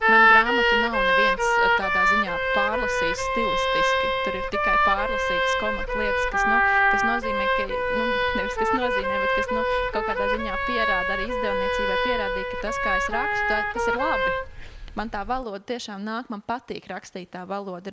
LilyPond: \new Staff \with { instrumentName = "oboe" } { \time 4/4 \tempo 4 = 133 a'4 ais'4 c''4 ais'4 | d''4 c''4 b'4 c''4~ | c''2 d''4 c''4~ | c''4 b'4 g'2 |
c''4 b'2 a'8 b'8 | c''4 b'4 a'8 b'8 cis''4~ | cis''4 b'2. | cis''4 gis'4. ais'8 c''4 | }